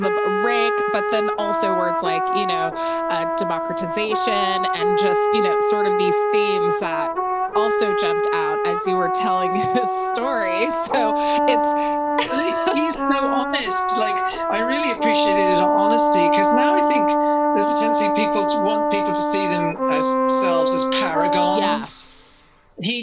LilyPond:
\new Staff \with { instrumentName = "trombone" } { \time 4/4 \tempo 4 = 88 gis'2 e'4 fis'4 | e'2 fis'4 gis'4~ | gis'2 e'8 fis'8 gis'4~ | gis'4 fis'2 e'4 |
d'2 e'4 cis'4 | fis'4 e'4 d'2~ | d'1~ | d'4 c'2 d'4 | }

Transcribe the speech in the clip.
the rake, but then also words like you know uh, democratization and just you know sort of these themes that also jumped out as you were telling his story. So it's he's so honest. Like I really appreciated his honesty because now I think there's a tendency people to want people to see them as selves as paragons. Yes. He